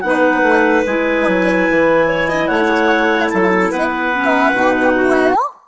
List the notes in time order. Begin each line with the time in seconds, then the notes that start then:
0.00 B3 D#4 B4 F#5
0.41 A3
0.86 G#3 E4 G#5
1.27 F#3
1.70 E3
2.08 C#5
2.28 D#5
2.47 A3 C#5 F#5
3.29 F#3 A4 A5
3.71 B3 B4 F#5
4.14 C#4
4.53 B2 D#4
4.95 F#4